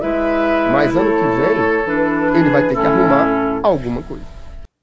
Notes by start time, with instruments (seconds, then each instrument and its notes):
0.00 bassoon G#3, clarinet E4, oboe B4, flute E5
0.93 bassoon A3, oboe A4, flute C#5
1.85 bassoon E3, clarinet D4, flute B4
2.31 oboe G#4
2.73 bassoon A2, clarinet C#4, oboe E4, flute A4